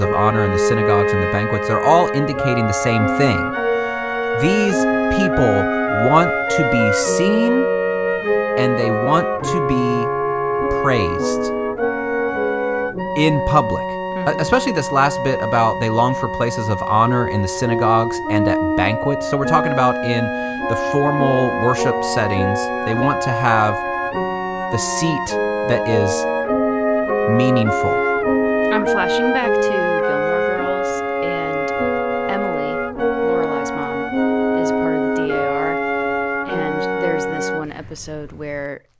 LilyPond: <<
  \new Staff \with { instrumentName = "trumpet" } { \time 4/4 \tempo 4 = 51 dis''2 f''4 fis''4 | gis''8 fis''8 f''4 dis''2 | cis''2 fis''4 ais''4~ | ais''1~ |
ais''8 gis''2 ais''8 gis''4~ | gis''8 ais''4 gis''4 dis''4 f''8 | dis''8 g''8 gis''8 fis''8 f''2 | fis''2 f''4 fis''4 | }
  \new Staff \with { instrumentName = "horn" } { \time 4/4 c''2 cis''2 | dis''4. cis''4. c''4 | gis'2 ais'8 b'8 cis''4~ | cis''2.~ cis''8 dis''8~ |
dis''4. cis''2~ cis''8~ | cis''4. c''8 cis''8 dis''8 c''8 gis'8~ | gis'8 ais'8 c''4 cis''2 | ais'4 gis'2 ais'4 | }
  \new Staff \with { instrumentName = "trombone" } { \time 4/4 gis'2. ais'4 | gis'4. ais'16 b'16 ais'4 gis'8 fis'8 | f'4. dis'8 cis'4 fis'4~ | fis'1~ |
fis'4. f'4 fis'4 f'8~ | f'8 fis'8 f'8 dis'4 gis'8 fis'8 f'8 | dis'4 gis'2. | cis'4 dis'4 cis'2 | }
  \new Staff \with { instrumentName = "tuba" } { \time 4/4 gis2 cis'8 c'8 ais4 | c'4 cis'4 fis4 gis4 | cis4 cis'8 b8 ais8 gis8 fis4~ | fis2~ fis8 fis'8 f'8 dis'8 |
cis'8 b4 cis'8 b8 ais8 b8 cis'8~ | cis'8 fis4 gis8 ais8 c'8 gis8 cis'8 | c'8 ais8 gis4 cis'4 b4 | ais4 c'4 cis'4 fis4 | }
>>